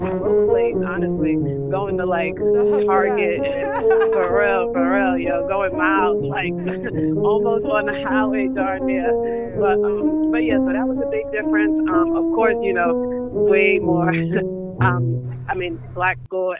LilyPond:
\new Staff \with { instrumentName = "tuba" } { \time 4/4 \tempo 4 = 126 fis8 gis8 ais8 fis8 f8 dis8 cis4 | fis4 gis2 cis'4 | a4 ais4 c'4 cis'4 | dis'8 gis8 cis8 f8 fis8 dis8 gis4 |
cis'4 c'4 cis'8 c'8 ais4 | gis4 dis'4 c'4 cis'4 | dis'4 e'4 ais4 b4 | gis4 e4 fis4 b,4 | }